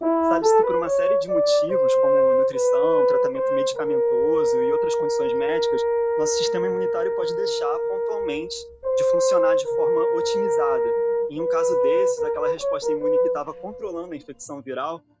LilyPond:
\new Staff \with { instrumentName = "horn" } { \time 4/4 \tempo 4 = 143 e'4 a'8 b'8 cis''4 d''4 | c''2 b'2 | c''4 ais'2.~ | ais'1~ |
ais'1~ | ais'4 c''2 ais'4~ | ais'2. b'4~ | b'4 ais'8 b'8 cis''8 ais'8 b'4 | }